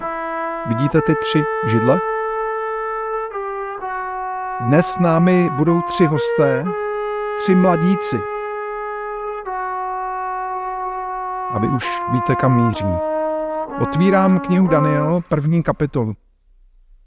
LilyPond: \new Staff \with { instrumentName = "trombone" } { \time 4/4 \tempo 4 = 127 e'2 a'2~ | a'2. g'4 | fis'1 | f'4 ais'4 gis'2~ |
gis'1 | fis'1~ | fis'4 f'2 dis'4~ | dis'4 cis'2 c'4 | }